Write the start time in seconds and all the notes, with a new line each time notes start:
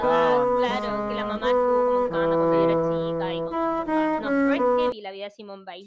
0.00 B3
0.67 G#3
1.41 B3
2.09 E3
3.50 E4
3.86 D#4
4.23 C#4
4.56 B3